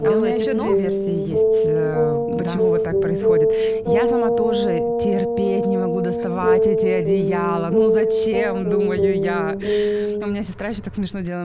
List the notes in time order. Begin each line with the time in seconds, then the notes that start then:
0.00 A3
0.66 G3
1.31 A3
1.92 A#3
2.56 A3
2.90 G3
3.21 A3
3.85 A#3
6.41 A3
7.04 G3
7.69 A3
8.32 A#3
8.64 G#3
8.96 G3
9.63 G#3